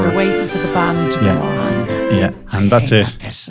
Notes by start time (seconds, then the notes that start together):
0.00 D4 F4 F5
0.06 A4
0.47 B3 D4 G4 G5
0.71 F5
0.92 C4 E5
1.39 G3 B3 D5
1.64 F4
1.84 A3 C4 E4 C5
2.08 G3 E4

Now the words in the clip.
They're waiting for the band to Yeah. go on. Yeah, and that's hate it. that.